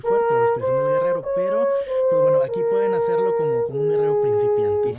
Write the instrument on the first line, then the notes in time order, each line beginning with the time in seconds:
horn
0.03 A#4
0.60 C5
1.23 C#5
1.87 C5
2.48 A#4
3.70 G#4